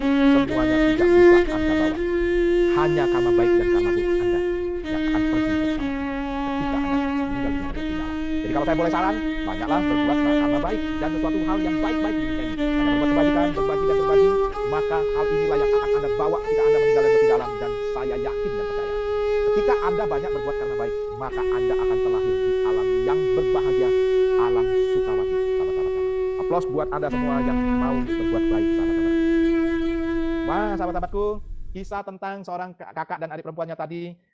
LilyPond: \new Staff \with { instrumentName = "viola" } { \time 4/4 \tempo 4 = 62 cis'8 dis'8 f'8 dis'8 f'2~ | f'4 dis'4 cis'2 | dis'2 d'4 dis'4~ | dis'4 d'4 g'4 gis'4~ |
gis'4 a'4 gis'2~ | gis'2 fis'2~ | fis'1 | b4 e'2. | }